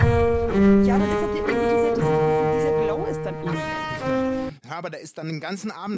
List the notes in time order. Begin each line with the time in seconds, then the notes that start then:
0.00 A#3
0.51 G3
0.98 G#3
1.50 A#3
2.00 D#3
3.52 D#4
4.00 C4